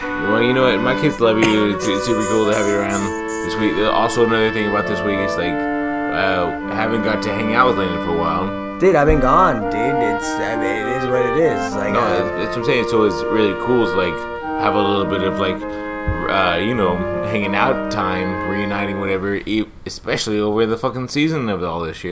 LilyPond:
<<
  \new Staff \with { instrumentName = "flute" } { \time 4/4 \tempo 4 = 100 b'2 cis''4 d''4 | e''4 cis''2. | d''4 f''2 d''4~ | d''2. dis''4 |
f''4 g''2 f''8 dis''8 | d''8 dis''8 d''2. | g''4 dis''4 c''2 | d''4 dis''4 c''2 | }
  \new Staff \with { instrumentName = "oboe" } { \time 4/4 fis'4 b'4 ais'4 b'4~ | b'4 a'2.~ | a'2. b'4~ | b'2. g'4 |
ais'2 dis''8 d''8 c''8 ais'8 | a'4 ais'2.~ | ais'2 gis'2~ | gis'4 ais'4 gis'2 | }
  \new Staff \with { instrumentName = "clarinet" } { \time 4/4 d'2 fis'2 | e'1 | a4 d'2.~ | d'2. c'4 |
d'4 dis'8 f'8 g'4 c'4 | f'1 | dis'1 | f'4 dis'2. | }
  \new Staff \with { instrumentName = "bassoon" } { \time 4/4 b4 g4 fis4 b4 | gis4 a2. | f8 e8 d2 g4~ | g2. c'4 |
ais4 dis'8 d'8 c'8 ais8 a8 g8 | f4 ais2. | dis4 g4 gis2 | g8 f8 g4 gis2 | }
>>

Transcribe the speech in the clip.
Well, you know what? My kids love you. It's, it's super cool to have you around this week. Uh, Also, another thing about this week is like, uh, haven't got to hang out with Landon for a while. Dude, I've been gone, dude. It's I mean, it is what it is. Like, No, uh, that's what I'm saying. So it's really cool to like have a little bit of like, uh, you know, hanging out time, reuniting, whatever. Especially over the fucking season of all this shit.